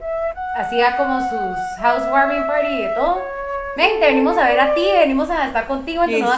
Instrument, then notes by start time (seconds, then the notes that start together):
flute
0.00 E5
0.34 F#5
1.78 E5
3.13 C#5
3.81 A4
4.44 D5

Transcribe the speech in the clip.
hacía como sus housewarming party y todo. Ven, te venimos a ver a ti, venimos a estar contigo en tu Es nueva